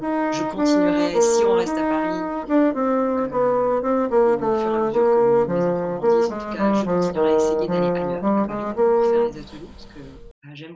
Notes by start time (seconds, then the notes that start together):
0.00 D#4
0.56 D4
1.13 A#3
1.64 D#4
2.48 D4
2.74 C4
3.31 B3
3.82 C4
4.10 A#3
4.40 A3
4.92 A#3
5.46 F3
6.00 A#3
6.29 G#3
6.57 G3
6.85 F3
7.13 D#3
7.66 F3
8.21 G3
8.47 G#3
8.75 A#3